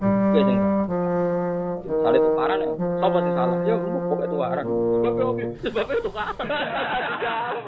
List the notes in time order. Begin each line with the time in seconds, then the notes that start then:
0.00 G3
0.87 F3
1.86 D#3
2.77 F3
4.61 A#2